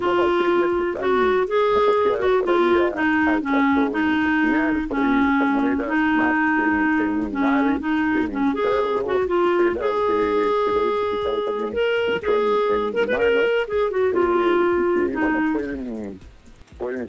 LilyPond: \new Staff \with { instrumentName = "clarinet" } { \time 4/4 \tempo 4 = 123 f'2 fis'4 gis'4~ | gis'8 fis'8 f'4 dis'4 cis'4 | dis'2 cis'2 | dis'2. cis'4 |
dis'4 cis'8 gis'4 fis'8 f'4 | gis'1 | ais'4 gis'4. ais'16 b'16 ais'4 | gis'8 fis'8 f'2 dis'4 | }